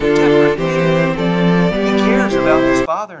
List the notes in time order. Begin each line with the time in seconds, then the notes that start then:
0.00 D3 D4 F4 A4
0.56 E3 C4 G4 C5
1.15 F3 A4 D5
1.71 G3 B3 G4
2.29 C3 E4 C5